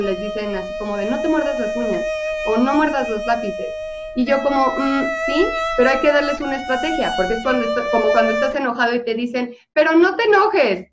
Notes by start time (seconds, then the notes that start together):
0.00 D#5
4.26 E5
6.41 F#5
7.45 D5